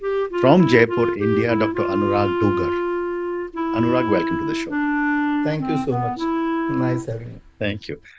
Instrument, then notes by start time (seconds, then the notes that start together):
clarinet
0.00 G4
0.30 F4
0.55 E4
0.87 F4
1.17 G4
1.46 E4
1.73 F4
3.53 E4
4.67 D4
5.57 C4
5.87 B3
6.16 E4